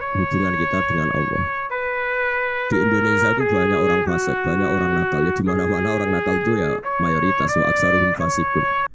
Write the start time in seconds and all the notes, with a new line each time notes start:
0.00 C#5
1.70 B4
2.71 A#4
3.40 G#4
4.06 F#4
5.46 G#4
6.83 C#5
7.48 D5
8.19 C#5